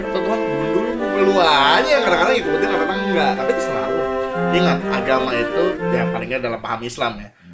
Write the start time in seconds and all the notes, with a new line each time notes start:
0.00 A3 E4 A4 C5
0.93 B3 D4 G4 D5
1.44 C4 E5
1.90 A3 A4 F5
2.38 B3 D4 G4 G5
2.88 G3 G4 B4
3.36 C4 C5 E5
3.83 C4 G4
4.30 F3 G#4 F5
4.80 G3 A#3 G4 D#5
5.03 A3 C4
5.28 A#3 D4 F4 D5
5.49 D#4 G4
5.76 F3 F4 A4 C5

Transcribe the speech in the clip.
Kata Tuhan gundulmu. Lu aja yang kadang-kadang ngikutin kadang-kadang enggak. Tapi itu selalu. Ingat agama itu ya palingnya dalam paham Islam ya.